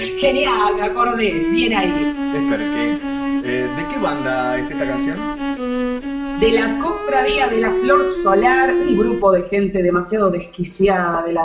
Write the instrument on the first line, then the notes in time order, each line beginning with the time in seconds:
viola
0.00 F#4
1.30 E4
1.74 D4
2.14 C#4
2.56 D4
3.00 C#4
3.43 D4
4.71 C#4
5.16 D4
5.37 C#4
5.56 B3
6.02 C#4
6.86 G#4
7.51 F#4
8.14 F4